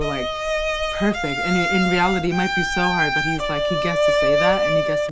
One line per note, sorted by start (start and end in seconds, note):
0.01 1.13 D#5
1.13 2.26 F5
2.31 3.39 G5
3.39 5.08 D5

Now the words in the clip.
like perfect. And in reality, it might be so hard, but he's like, he gets to say that and he gets to